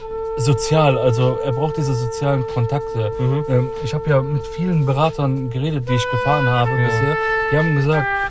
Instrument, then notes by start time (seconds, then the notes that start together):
oboe
0.00 A4
5.86 B4
6.63 A4
7.91 G4